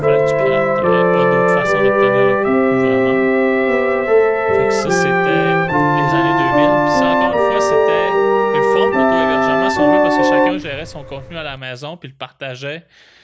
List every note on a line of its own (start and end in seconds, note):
0.00 0.39 A3
0.00 0.81 E4
0.00 1.64 C5
0.00 0.83 E5
0.39 0.79 G3
0.81 1.62 F3
0.81 1.64 A4
0.81 2.44 D5
1.64 2.46 G3
1.64 4.06 G4
1.64 2.45 B4
2.44 3.67 C4
2.44 6.50 C5
2.44 4.87 E5
3.67 4.07 B3
4.06 4.48 A3
4.06 4.85 A4
4.48 4.85 G3
4.85 5.26 F3
4.85 5.66 G4
4.85 5.68 G5
5.26 5.66 E3
5.68 6.09 D3
5.68 7.33 F4
5.68 7.30 A5
6.09 6.49 E4
6.50 6.92 D4
6.50 8.12 D5
6.93 7.31 C4
7.31 7.69 A#3
7.31 9.74 G4
7.31 8.91 A#5
7.69 8.09 A3
8.09 8.91 G3
8.09 8.94 A#4
8.91 9.74 C4
8.91 9.75 E5
8.91 10.54 A5
9.74 10.57 D4
9.74 10.56 F#4
9.74 10.16 D5
10.16 10.57 C5